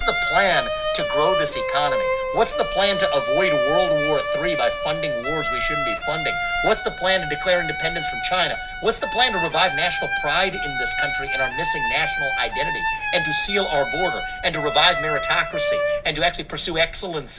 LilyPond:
\new Staff \with { instrumentName = "violin" } { \time 4/4 \tempo 4 = 120 f''4 dis''4 d''4 c''4~ | c''4 d''2.~ | d''2~ d''8 e''4. | f''4. fis''2~ fis''8~ |
fis''2 a''4 g''4~ | g''4 fis''4. g''8 a''4 | g''4 a''4 gis''4 fis''4~ | fis''4 e''2 d''4 | }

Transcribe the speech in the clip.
the plan to grow this economy? What's the plan to avoid World War III by funding wars we shouldn't be funding? What's the plan to declare independence from China? What's the plan to revive national pride in this country and our missing national identity and to seal our border and to revive meritocracy and to actually pursue excellence